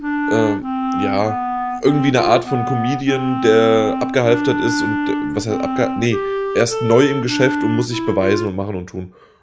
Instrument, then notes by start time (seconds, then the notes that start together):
clarinet
0.00 D4
0.61 C4
1.21 B3
1.82 C4
2.14 F4
2.43 B3
3.04 C4
4.23 D4
5.46 C4
6.09 G4
6.67 A4
7.25 D4
7.89 E4
8.18 F4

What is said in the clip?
äh, ja, irgendwie eine Art von Comedian, der abgehalftert ist und der- was heißt abge nee, erst neu im Geschäft und muss sich beweisen und machen und tun.